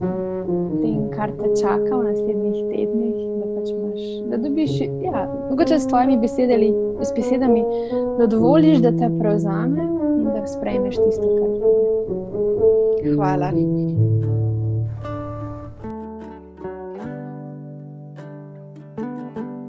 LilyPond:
\new Staff \with { instrumentName = "tuba" } { \time 4/4 \tempo 4 = 129 fis4 f8 dis8 cis4 gis4~ | gis1~ | gis2 cis4 cis'4 | c'4 cis'4 gis4 cis'8 b8 |
ais4 b4 e2~ | e4 e'8 d'8 cis'4 b8 a8 | gis4 a4 fis8 gis8 a4 | d4 e4 a,2 | }